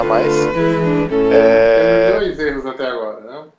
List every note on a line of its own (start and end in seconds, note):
0.00 0.53 D3
0.00 0.55 A3
0.00 0.54 F4
0.00 1.09 B4
0.53 1.07 E3
0.53 1.09 G#3
0.53 0.82 E4
0.82 1.09 D4
1.09 1.63 A2
1.09 1.63 A3
1.09 1.63 C#4
1.09 1.63 A4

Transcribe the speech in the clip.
a mais. É, Temos dois erros até agora, né?